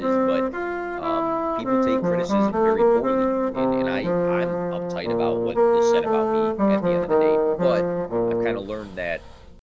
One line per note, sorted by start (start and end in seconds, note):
0.00 0.50 C4
0.52 1.02 F4
1.02 1.63 E4
1.63 2.01 C4
2.01 2.26 F3
2.28 2.51 G3
2.51 2.76 A3
2.76 3.02 A#3
3.02 3.52 C4
3.53 4.02 C3
4.02 5.03 F3
5.03 5.53 A#2
5.54 6.03 A#3
6.03 6.53 A3
6.58 6.81 G3
6.81 7.06 F3
7.07 7.57 D#3
7.57 8.08 F3
8.09 8.59 A#2